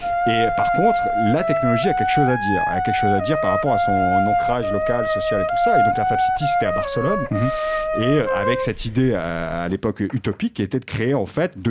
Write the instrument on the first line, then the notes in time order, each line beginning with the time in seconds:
flute
0.00 F5
1.37 E5
1.83 F#5
2.27 G#5
2.73 F#5
3.18 D#5
3.64 F5
4.58 D#5
5.48 F5
5.92 F#5
6.40 F5
6.63 D#5
6.82 C#5
7.30 D#5
8.25 C5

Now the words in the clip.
Et par contre, la technologie a quelque chose à dire. Elle a quelque chose à dire par rapport à son ancrage local, social et tout ça. Et donc la Fab City, c'était à Barcelone. Mhm. Et euh, avec cette idée à, l'époque utopique qui était de créer, en fait, de